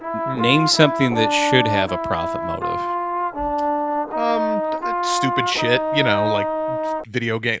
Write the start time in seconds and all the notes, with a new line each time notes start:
0.00 E4
0.38 F4
0.73 E4
1.13 D4
1.87 E4
2.60 F4
3.33 D4
4.11 D#4
4.81 F4
5.57 D#4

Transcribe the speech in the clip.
Hmm. Name something that should have a profit motive. um stupid shit, you know, like video game.